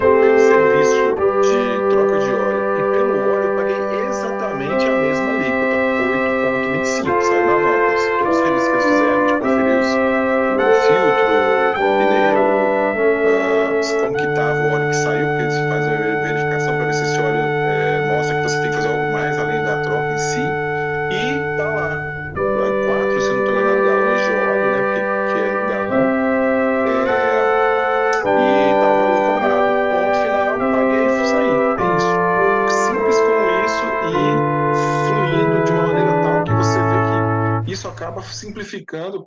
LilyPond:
<<
  \new Staff \with { instrumentName = "trumpet" } { \time 4/4 \tempo 4 = 51 c''4 d''2. | e''2 c''4 d''4 | e''4 fis''4 g''8 e''4. | fis''1~ |
fis''2. d''4~ | d''2 e''4 fis''4 | g''2 e''4 d''4 | c''4 b'2 a'4 | }
  \new Staff \with { instrumentName = "horn" } { \time 4/4 g'8 fis'8 b'2. | c''2 a'4 b'4 | c''2 b'4 a'4~ | a'1~ |
a'2. b'4~ | b'2 c''2 | b'4 d''4 c''8 b'8 a'4~ | a'2 gis'4 e'4 | }
  \new Staff \with { instrumentName = "trombone" } { \time 4/4 c'4 g'2.~ | g'2 f'2 | g'4 a'4 d'4 cis'4 | d'1~ |
d'1 | g'2. a'4 | d'4 g'2 f'4 | e'4 f'4 e'8 d'8 cis'4 | }
  \new Staff \with { instrumentName = "tuba" } { \time 4/4 a4 g2. | c'2 f'4 e'8 d'8 | c'4 a4 g4 a4 | d1~ |
d2. g4~ | g2 c'4 a4 | g4 b4 c'4 f8 g8 | a4 d4 e4 a,4 | }
>>